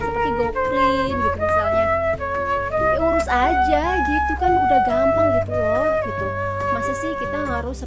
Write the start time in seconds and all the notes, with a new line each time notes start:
0.00 A#4
0.54 C5
1.09 C#5
1.38 D#5
1.62 E5
2.18 C#5
2.70 D#5
2.98 E5
3.26 F#5
3.83 G#5
4.38 F#5
4.89 E5
5.48 D#5
6.01 C#5